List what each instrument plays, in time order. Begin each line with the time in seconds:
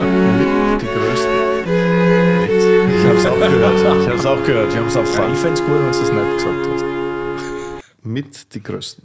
0.00 cello F#3, viola A3, violin C#4 F#4
0.39 cello G#3, viola B3
0.81 cello A3, viola C#4, violin F#4 C#5
1.64 cello F3, violin G#4 B4
2.46 cello F#3, violin F#4 A4
2.87 violin F4 G#4
3.28 cello F#2, violin F#4 A4
4.09 cello C#3, violin F4 G#4